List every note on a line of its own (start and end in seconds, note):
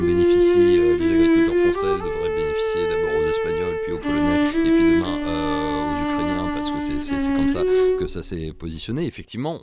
0.00 0.99 F4
0.99 1.50 E4
1.50 1.74 F4
1.74 1.99 G4
1.99 4.01 A4
4.03 4.53 D4
4.53 5.04 E4
5.04 7.06 D4
7.07 7.55 C#4
7.55 8.06 F#4